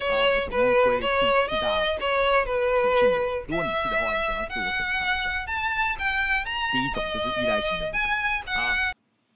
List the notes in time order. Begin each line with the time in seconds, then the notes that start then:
0.00 C#5
0.51 B4
1.01 C#5
1.48 D#5
2.00 C#5
2.45 B4
3.51 E5
4.49 F#5
5.47 A5
5.98 G5
6.45 A#5
6.94 D#5
7.92 G#5
8.46 F#5